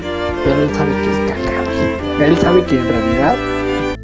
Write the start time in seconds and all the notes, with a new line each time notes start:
0.00 A#3 D4 F4 D5
0.35 A3 C5
0.66 G3 G4 A#4
1.31 A3 C4 F4 C5
1.67 E4
1.97 B3 D4 G4 D5
2.64 C4 E4 E5
3.29 B3 D4 G4
3.66 F5
3.80 G5